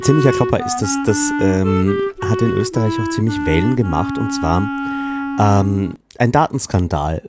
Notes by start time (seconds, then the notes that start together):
0.00 F#4
0.56 B3
0.80 C#4
1.05 D4
1.61 A4
1.84 G4
2.18 F#4
2.70 E4
3.24 D4
3.78 C#4